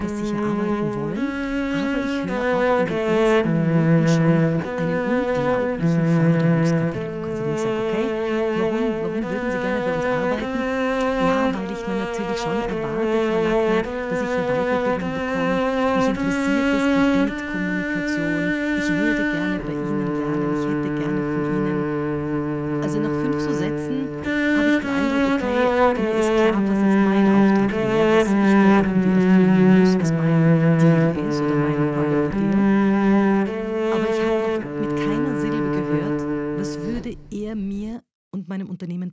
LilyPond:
\new Staff \with { instrumentName = "cello" } { \time 4/4 \tempo 4 = 52 gis4 cis'4 b8 a8 e4 | b4 e4 a2 | b4 c'4 ais4 a4 | b4 c'4 cis'4 d'4~ |
d'4 d2.~ | d4 d'8 cis'8 b8 a8 g4 | a8 g8 fis4 e4 d4 | g4 a4 d2 | }